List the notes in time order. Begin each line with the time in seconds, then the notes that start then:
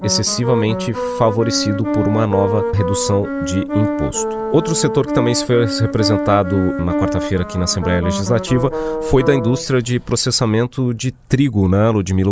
0.00 F#3
0.25 G#3
0.42 A#3
0.67 F#3
0.92 B3
1.36 C#4
1.82 D4
2.29 A#3
2.74 B3
3.20 C#4
3.67 D4
4.12 A3
5.04 D4
5.48 C#4
5.96 D4
6.40 C#4
6.86 D4
7.33 G#3
7.80 A3
8.00 G3
8.24 F#3
8.45 E3
8.69 D#3
9.17 E3